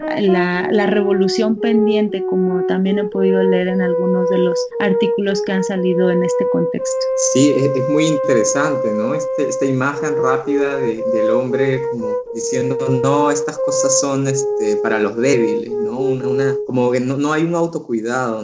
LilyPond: \new Staff \with { instrumentName = "horn" } { \time 4/4 \tempo 4 = 115 dis'8 f'8 fis'2 gis'4 | fis'4. gis'8 ais'4 b'4~ | b'4 ais'4 gis'8 ais'8 b'4~ | b'4 c''2.~ |
c''2. ais'4 | gis'8 ais'8 c''4 gis'8 ais'8 b'8 ais'8~ | ais'2 c''4 gis'4~ | gis'4 ais'4 gis'8 g'8 gis'4 | }